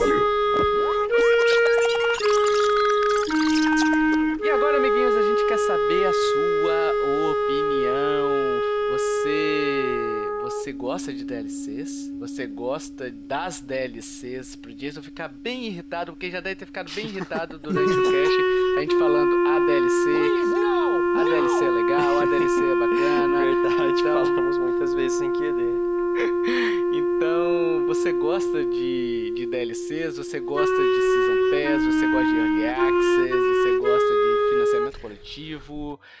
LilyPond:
\new Staff \with { instrumentName = "clarinet" } { \time 4/4 \tempo 4 = 55 gis'4 ais'4 gis'4 dis'4 | gis'1~ | gis'4.~ gis'16 cis'2~ cis'16~ | cis'1~ |
cis'16 fis'4 f'2~ f'8.~ | f'1~ | f'1 | fis'4 dis'4 f'8 fis'8 gis'4 | }